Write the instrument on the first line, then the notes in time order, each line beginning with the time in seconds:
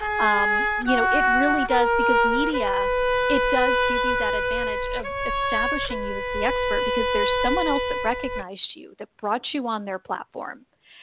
oboe
0.00 G#4
0.85 F#4
1.68 A#4
2.53 B4
5.03 C#5
5.88 B4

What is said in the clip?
um, you know, it really does because media it does give you that advantage of establishing you as the expert because there's someone else that recognized you that brought you on their platform.